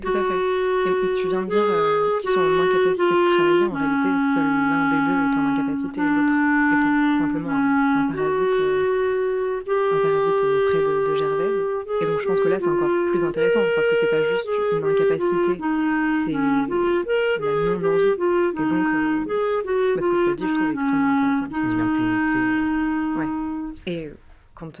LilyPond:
\new Staff \with { instrumentName = "clarinet" } { \time 4/4 \tempo 4 = 81 fis'2 gis'4 fis'4 | f'4 cis'2. | d'2 cis'4 fis'4~ | fis'4 g'2. |
gis'8 g'8 f'4 ais'4. gis'8 | g'8 f'8 dis'4 cis'8 f'8 ais'8 gis'8 | g'8 f'8 dis'4 gis'8 fis'8 f'8 dis'8 | cis'4 dis'2. | }